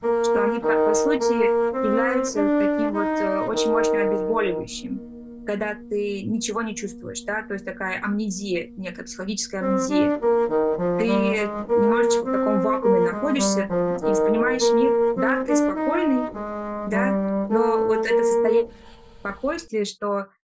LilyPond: \new Staff \with { instrumentName = "bassoon" } { \time 4/4 \tempo 4 = 103 ais4 dis4 ais4 c'4 | d'4 dis'4 dis2 | ais1~ | ais1~ |
ais8 c'8 d'8 ais8 dis8 f8 g8 gis8 | ais4 c'4 ais8 gis8 g8 f8 | dis4 ais4 c'8 d'8 dis'4 | gis4 g4 a4 ais4 | }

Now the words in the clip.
что они, по, по сути, являются таким вот э, очень мощным обезболивающим, когда ты ничего не чувствуешь, да, то есть такая амнезия, некая психологическая амнезия. Ты немножечко в таком вакууме находишься и воспринимаешь мир, да, ты спокойный, да, но вот это состояние спокойствия, что